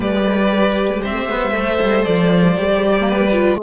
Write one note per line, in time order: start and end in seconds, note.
0.00 1.00 G3
0.00 1.54 G4
0.00 1.02 B4
0.00 1.03 D5
1.02 1.29 C4
1.02 3.07 C5
1.02 2.04 E5
1.29 1.51 B3
1.51 1.77 A3
1.51 2.57 A4
1.81 2.06 G3
2.04 2.58 F3
2.04 3.58 D5
2.57 3.58 G3
2.57 3.32 G4
3.07 3.58 B4
3.32 3.58 F4